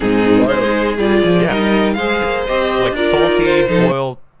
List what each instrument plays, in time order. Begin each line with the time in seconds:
0.00 cello G#2, viola C4, violin D#4 G#4
0.46 cello G#3, viola D#4, violin G#4 C5
0.98 cello G3, viola F4, violin D5
1.23 cello F3
1.45 cello G3, viola D#4, violin A#4 D#5
1.93 cello G#3, viola G#4, violin C5 F5
2.23 cello A#3
2.46 cello C4, viola G4, violin D#5
2.91 cello D4, viola F4, violin A#4 D5
3.18 cello D#4
3.43 cello F4, violin C5
3.66 cello F3, viola D#4, violin A4